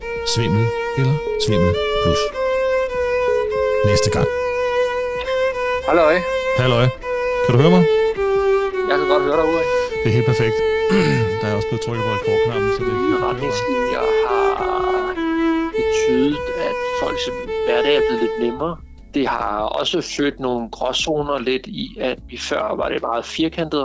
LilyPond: \new Staff \with { instrumentName = "violin" } { \time 4/4 \tempo 4 = 103 ais'2~ ais'8 c''8 d''4 | c''4 b'4 c''4 b'4~ | b'4 c''8 b'8 c''2 | b'4 a'4 g'4 fis'4 |
b'4 a'2.~ | a'8 b'8 a'8 g'8 fis'4 b'4 | a'8 g'8 fis'4 e'4 a'4 | b'2 a'2 | }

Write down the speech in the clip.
svimmel eller svimmel plus. Næste gang. Halløj. Halløj. Kan du høre mig? Jeg kan godt høre dig, Ulrik. Det er helt perfekt. Der er også blevet trykket på rekordknappen, så det Nye retningslinjer har betydet, at folks hverdag er blevet lidt nemmere. Det har også ført nogle gråzoner lidt i, at vi før var det meget firkantede